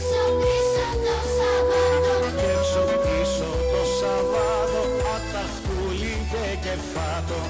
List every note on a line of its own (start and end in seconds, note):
0.00 0.86 B4
0.91 1.17 A#4
1.17 2.30 B4
2.30 3.44 C#5
3.49 5.21 B4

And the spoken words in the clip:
Σαββάτο Και ξοπίσω το Σαββάτο αταχτούλι και κεφάτο.